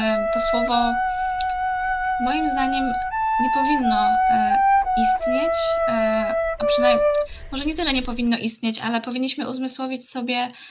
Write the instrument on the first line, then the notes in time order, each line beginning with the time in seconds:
flute
0.00 E5
0.70 F#5
3.10 A5
3.80 F#5
4.49 G5
4.83 F#5
5.19 E5
6.58 D5